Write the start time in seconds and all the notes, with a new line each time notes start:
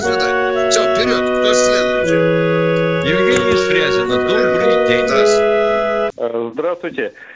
0.00 A#3 F#4 C#5 F#5
0.54 E5
1.03 B3 B4 D#5
2.02 E3 G#4 C#5
3.04 F#3 F#4 A#4
4.08 B3 B4 D#5
4.59 A#3
5.08 G#3 G#4 E5